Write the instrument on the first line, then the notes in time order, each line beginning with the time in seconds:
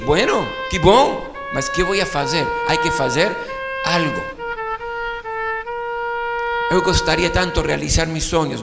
oboe
0.00 C5
1.33 C#5
2.20 A#4
3.47 C5
4.38 A#4
4.56 A4
4.79 A#4
5.23 A4
5.65 A#4